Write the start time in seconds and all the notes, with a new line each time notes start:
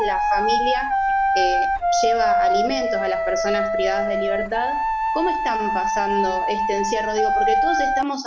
0.00 G#5
0.89 G5
1.80 F5
2.68 E5
4.51 A5
7.16 G5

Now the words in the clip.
la familia eh, lleva alimentos a las personas privadas de libertad ¿Cómo están pasando este encierro? Digo, porque todos estamos